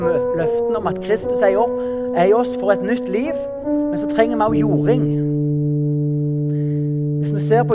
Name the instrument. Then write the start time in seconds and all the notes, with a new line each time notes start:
tuba
0.01 B3
0.40 A#3
0.81 F#3
1.22 B3
3.24 C#4
3.63 D4
4.47 D3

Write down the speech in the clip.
ta løftene om at Kristus er i oss for et nytt liv. Men så trenger vi også jording. Hvis vi ser på